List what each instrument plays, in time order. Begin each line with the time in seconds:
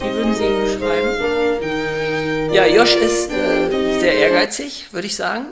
0.00 tuba C4, viola D#4, horn G4, violin D#5
0.22 horn G#4
0.38 tuba G3, horn A#4
0.79 tuba G#3, horn C5, violin F5
1.19 tuba A#3, viola D4, horn A#4
1.60 tuba D#3, viola D#4, violin G5
2.48 tuba A#3, viola F4, violin D5
3.28 tuba B3, viola D4, horn G4, violin G5
3.71 tuba C4, viola D#4, violin D#5
4.08 tuba G#3, horn G#4, violin C5
4.29 viola D4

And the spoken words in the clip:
Wie würden Sie ihn beschreiben? Ja, Josh ist äh, sehr ehrgeizig, würde ich sagen.